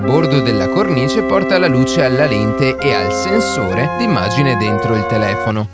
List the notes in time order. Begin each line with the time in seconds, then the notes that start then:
0.00 C4 G4 C5 E5
2.77 G#3 C4 F5
3.28 G3
3.69 F3 F4 G#5
4.62 A#3 C#5 F#5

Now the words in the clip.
bordo della cornice porta la luce alla lente e al sensore d'immagine dentro il telefono.